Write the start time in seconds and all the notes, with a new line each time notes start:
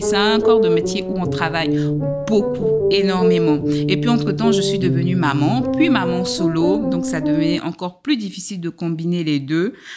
0.00 G#3
0.42 A3
0.82 F#3
1.25 C#3
1.60 D3
1.99 C#4
2.39 B3
2.60 A3
2.79 G3
3.18 A3
3.59 D3
4.42 G3
4.80 C3
5.60 C4
6.00 B3
6.38 E4
6.61 D4
6.81 C4
7.20 D4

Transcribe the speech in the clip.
C'est un corps de métier où on travaille beaucoup, énormément. Et puis entre-temps, je suis devenue maman, puis maman solo. Donc ça devenait encore plus difficile de combiner les deux